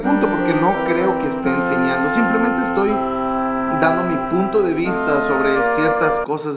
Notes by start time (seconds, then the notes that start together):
0.00 G3 D4 G4 A#4
0.36 F3
0.71 E3 C4
1.42 F3 F4 A4
2.12 F2
2.85 C3 E4 G4
4.83 A3 F4 D#5
5.53 A#3 D5